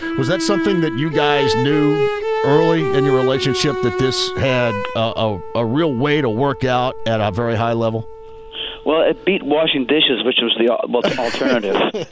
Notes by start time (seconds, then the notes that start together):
0.01 E4
1.11 A4
1.67 G#4
2.22 A4
2.78 G4
3.33 F#4
4.44 B4
4.99 A4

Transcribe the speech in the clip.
Was that something that you guys knew early in your relationship that this had a, a, a real way to work out at a very high level? Well, it beat washing dishes, which was the al- well, alternative.